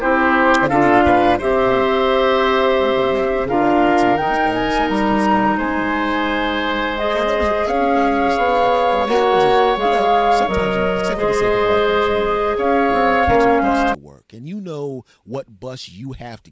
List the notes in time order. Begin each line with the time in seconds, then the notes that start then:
0.00 C4 E4 G4 C5
0.68 D4 F4 A4 F5
1.04 B4
1.38 C4 G4 C5 E5
3.48 D4 F4 A#4 F5
4.17 D#4 G5
4.53 G#5
4.88 G3 A#5
5.57 G#3 C5 G#5
6.97 G#4 D#5
7.66 C#4 C#5 F5
8.37 B3
9.07 A#3 F#4 F#5
9.76 G#3 G#4 F5
10.47 F#3 A#4 D#5
11.16 G#3 G#4 C5
12.57 C#4 C#5 F5
12.92 C4
13.24 A#3 C#4
13.61 G#3 C5